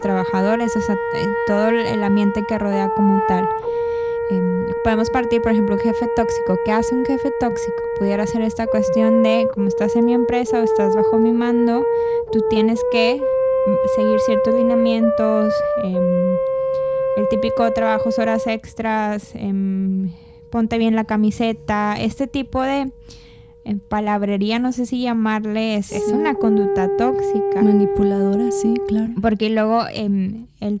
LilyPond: \new Staff \with { instrumentName = "horn" } { \time 4/4 \tempo 4 = 66 ais'2. a'4 | ais'1~ | ais'4. c''4 ais'4 a'8~ | a'8 ais'4 a'8 b'8 c''4.~ |
c''8 d''4 c''2~ c''8~ | c''8 ais'2.~ ais'8~ | ais'1~ | ais'8 gis'8 g'2. | }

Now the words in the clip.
trabajadores, o sea, eh, todo el ambiente que rodea como tal. Em, podemos partir, por ejemplo, un jefe tóxico. ¿Qué hace un jefe tóxico? Pudiera ser esta cuestión de, como estás en mi empresa o estás bajo mi mando, tú tienes que mm, seguir ciertos lineamientos, em, el típico trabajos, horas extras, em, ponte bien la camiseta, este tipo de em, palabrería, no sé si llamarle, es, una conducta tóxica. Manipuladora, sí, claro. Porque luego el